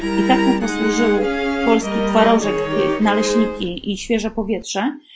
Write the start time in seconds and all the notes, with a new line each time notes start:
0.00 G3 E4 A#4 A#5
0.59 G#3 D#4 G#4 F#5
1.21 C#4 F5
1.81 G3 A#3 A#4 D#5
2.39 D#3 D#4 G#4 C#5
2.71 G4
3.00 G#3 G#4 C5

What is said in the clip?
i tak mu posłużył polski twarożek, naleśniki i świeże powietrze,